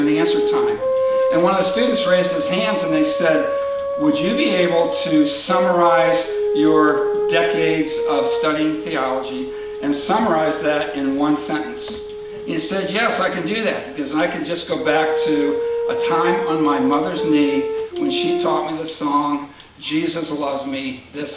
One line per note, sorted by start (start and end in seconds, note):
0.00 0.78 G#4
0.78 1.53 C5
1.53 5.43 C#5
5.47 6.24 C5
6.24 7.80 G#4
7.80 8.56 A#4
8.56 14.79 G#4
14.81 17.14 A#4
17.14 17.91 A4
17.91 18.69 F4